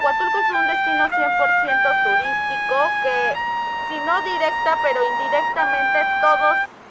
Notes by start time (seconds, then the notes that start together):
0.00 A5
0.53 G5
1.11 F5
1.67 G5
2.22 G#5
3.34 A#5
5.57 G5